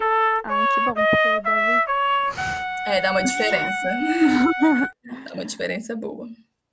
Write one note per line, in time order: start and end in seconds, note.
0.00 0.45 A4
0.48 0.95 C#5
0.95 1.42 D#5
1.44 1.86 E5
1.86 2.33 C#5
2.37 4.93 F#5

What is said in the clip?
Ah, que bom, porque deve é, dá uma diferença. dá uma diferença boa.